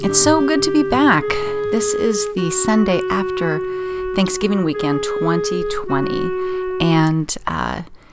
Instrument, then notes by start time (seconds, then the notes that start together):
clarinet
0.00 G4
1.18 G#4
2.34 F#4
4.70 G#4
5.85 F#4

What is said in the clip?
It's so good to be back. This is the Sunday after Thanksgiving weekend 2020 and uh,